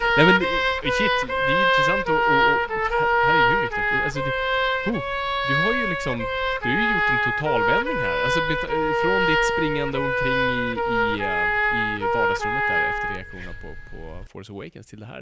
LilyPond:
\new Staff \with { instrumentName = "oboe" } { \time 4/4 \tempo 4 = 145 ais'4 c''4 b'4 c''4~ | c''4 ais'4. a'8 ais'4~ | ais'4 gis'4 c''2 | cis''2. c''4 |
gis'2 ais'4 b'4~ | b'4 ais'2. | b'2 ais'4 gis'4~ | gis'4 ais'4 gis'2 | }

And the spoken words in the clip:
Nej men eh, shit, det är intressant och, och, och herregud Viktor. Alltså det, ho, du har ju liksom, du har ju gjort en totalvändning här. Alltså eh, från ditt springande omkring i, i, eh, i vardagsrummet där efter reaktionerna på, på Force Awakens till det här.